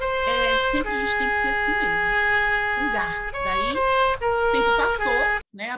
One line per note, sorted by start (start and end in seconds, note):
0.00 0.83 C5
0.84 3.33 G#4
3.33 3.74 C#5
3.74 4.16 C5
4.20 4.98 A#4
4.98 5.40 G#4